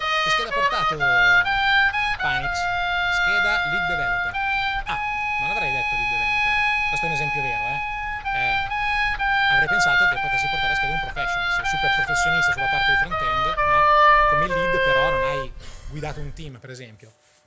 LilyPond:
\new Staff \with { instrumentName = "oboe" } { \time 4/4 \tempo 4 = 124 dis''4 cis''8 dis''8 f''4 g''4 | gis''8 fis''8 f''2.~ | f''4 g''4 gis''2~ | gis''1~ |
gis''4 g''4 gis''4 g''4 | f''4 g''2 f''4 | g''4 f''4 g''4 dis''4 | d''2 c''2 | }